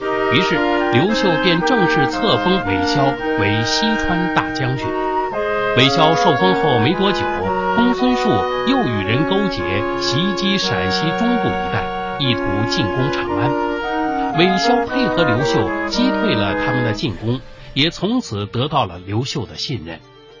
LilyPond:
<<
  \new Staff \with { instrumentName = "flute" } { \time 4/4 \tempo 4 = 113 dis''4 f''8 g''8 gis''4 g''4 | f''2 g''2~ | g''4 ais''4 dis''4 f''4 | fis''4 gis''4 ais''4 fis''4 |
gis''1 | fis''2. gis''4~ | gis''4 ais''4 fis''4 f''4 | dis''4 cis''4 dis''4 b'4 | }
  \new Staff \with { instrumentName = "oboe" } { \time 4/4 ais'2 c''4 g'4 | c''4 ais'2.~ | ais'2 c''4 cis''4~ | cis''4 b'4 ais'4 dis''4~ |
dis''4 cis''2.~ | cis''1~ | cis''8 b'8 ais'2 gis'4 | fis'8 f'8 g'8 gis'8 ais'4 gis'4 | }
  \new Staff \with { instrumentName = "clarinet" } { \time 4/4 g'4 f'4 dis'2~ | dis'4 d'4 dis'2~ | dis'4 fis'4 gis'2 | cis'8 dis'8 f'4 fis'2~ |
fis'2 f'2 | ais'2. f'4~ | f'2 dis'8 cis'8 b8 cis'8 | dis'4 e'4 dis'2 | }
  \new Staff \with { instrumentName = "bassoon" } { \time 4/4 dis'4 d'4 c'4 ais4 | gis4 ais4 dis2~ | dis4 dis'4 gis4 cis'8 b8 | ais4 gis4 fis4 b4~ |
b8 gis8 cis'4 cis2 | fis2. cis'4~ | cis'4 d'4 dis'4 gis8 ais8 | b4 ais8 gis8 g4 gis4 | }
>>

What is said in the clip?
于是刘秀便正式册封韦骁为西川大将军。韦骁受封后没多久，公孙述又与人勾结，袭击陕西中部一带，意图进攻长安。韦骁配合刘秀击退了他们的进攻，也从此得到了刘秀的信任。